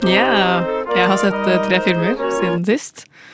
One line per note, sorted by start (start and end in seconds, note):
0.00 0.42 C3
0.00 0.85 D#4
0.00 0.64 G4
0.00 0.86 C5
0.42 0.86 C4
0.64 0.86 A4
0.85 1.09 A#3
0.85 1.28 F4
0.85 1.95 A#4
0.85 1.30 D5
1.09 1.29 G#3
1.29 1.72 G3
1.29 2.16 D#4
1.29 1.73 D#5
1.73 2.16 G#3
1.73 2.16 C5
1.95 2.17 G#4
2.16 2.58 A#3
2.16 2.58 C#4
2.16 2.36 F#4
2.16 2.58 C#5
2.36 2.58 F4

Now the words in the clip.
Yeah. Jeg har sett uh, tre filmer siden sist.